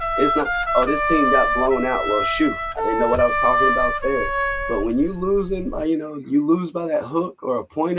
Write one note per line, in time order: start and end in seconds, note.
0.00 0.42 E5
0.44 0.65 F5
0.65 0.85 E5
0.85 1.69 D5
1.69 2.74 E5
2.76 3.17 A4
3.17 4.00 D5
4.00 4.85 C#5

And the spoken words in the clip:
It's not, oh, this team got blown out. Well, shoot, I didn't know what I was talking about there. But when you losing by, you know, you lose by that hook or a point